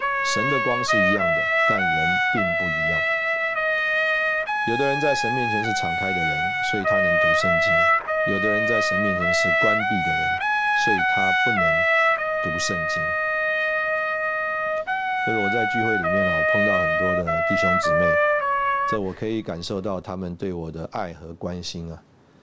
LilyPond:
\new Staff \with { instrumentName = "trumpet" } { \time 4/4 \tempo 4 = 101 cis''4. dis''8 e''4 fis''4 | e''2 dis''4. gis''8~ | gis''4. fis''2 dis''8~ | dis''8 e''4 dis''2 e''8~ |
e''8 fis''4 gis''4 fis''4 e''8~ | e''8 dis''2.~ dis''8~ | dis''4 fis''2 dis''4~ | dis''4 e''4 d''4 cis''4 | }